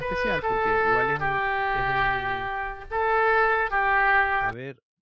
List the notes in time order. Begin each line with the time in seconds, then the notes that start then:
0.00 B4
0.42 A4
1.19 G4
2.90 A4
3.70 G4